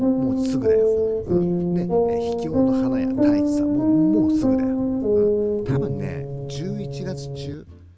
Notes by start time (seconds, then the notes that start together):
0.00 C4
0.62 A3
1.29 F3
1.89 A#3
2.53 C4
3.17 D4
3.78 D#4
4.42 C4
5.02 G#3
5.68 C#3